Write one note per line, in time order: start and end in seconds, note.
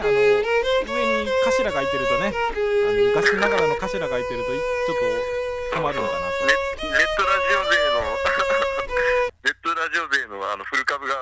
0.01 0.43 G#4
0.43 0.62 A#4
0.62 0.83 C5
0.87 1.24 C#5
1.24 1.67 C5
1.68 2.31 C#5
2.31 2.52 A#4
2.54 3.37 G#4
3.37 3.79 A#4
3.80 5.91 B4
5.91 6.76 C#5
6.78 7.20 D#5
7.21 7.62 C#5
7.62 8.02 D5
8.02 8.87 C#5
8.88 9.30 B4